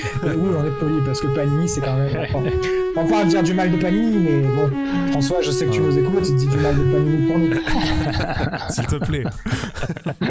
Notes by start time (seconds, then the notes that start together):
0.00 G#4
2.35 F#4
2.94 E4
3.51 D#4
4.13 E4
4.43 G#4
4.71 C#4
5.30 F#4
6.47 G#4
6.76 F#4
7.05 E4
7.64 D#4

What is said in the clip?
oui, on est poli parce que Panini, c'est quand même. On va pas dire du mal de Panini, mais bon. François, je sais que tu nous écoutes. Dis du mal de Panini pour nous. S'il te plaît.